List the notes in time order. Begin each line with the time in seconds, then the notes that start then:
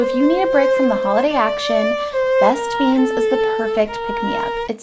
0.00 C5
1.29 D5
2.12 C5
2.53 A#4
2.96 A4
3.87 A#4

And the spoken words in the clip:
if you need a break from the holiday action, Best Fiends is the perfect pick me up. It's